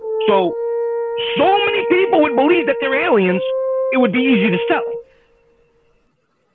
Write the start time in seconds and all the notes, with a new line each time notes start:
0.00 A4
0.45 A#4
3.24 C5
4.13 A#4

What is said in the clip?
So, so many people would believe that they're aliens. It would be easy to sell.